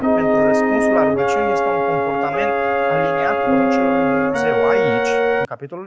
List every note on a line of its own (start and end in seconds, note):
0.00 1.13 C4
0.00 1.14 D#4
0.00 2.31 G#4
0.00 1.17 D#5
1.13 3.44 C#4
1.13 2.29 C#4
1.13 4.34 F5
2.31 4.32 G#4
2.31 5.45 C#5
3.46 4.31 C4
4.31 5.45 A#3
4.31 5.45 A#4
4.31 5.45 F#5